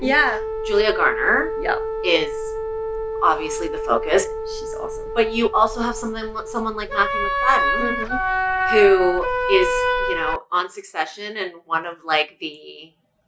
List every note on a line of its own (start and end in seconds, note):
0.00 6.90 A4
6.90 8.05 C#5
8.08 9.22 F#4
9.22 10.36 B4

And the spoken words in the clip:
yeah, Julia Garner yeah, is obviously the focus, she's awesome. but you also have something, someone like Matthew Macfadyen, Mm-hmm. who is, you know, on Succession and one of like the